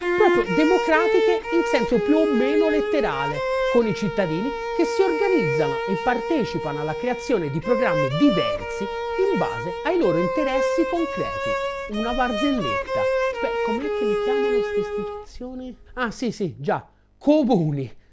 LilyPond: \new Staff \with { instrumentName = "violin" } { \time 4/4 \tempo 4 = 126 f'4 ais'4 a'4 ais'4 | gis'2~ gis'8 ais'8 c''4 | ais'1~ | ais'1 |
c''4 d''4 ais'2~ | ais'4 c''2 cis''4~ | cis''4 dis''4. cis''8 c''4 | ais'4 gis'2. | }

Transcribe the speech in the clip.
Proprio democratiche in senso più o meno letterale, con i cittadini che si organizzano e partecipano alla creazione di programmi diversi in base ai loro interessi concreti. Una barzelletta. Aspetta, com'è che le chiamano queste istituzioni? Ah sì sì, già comuni,